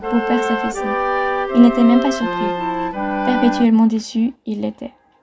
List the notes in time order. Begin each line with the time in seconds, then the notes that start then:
0.00 A3 A4 C5 F#5
0.72 B3 G4 D5 G5
1.47 C4 C5 E5
2.20 F3 F4 A5
2.56 E4
2.92 G3 D4 B4 G5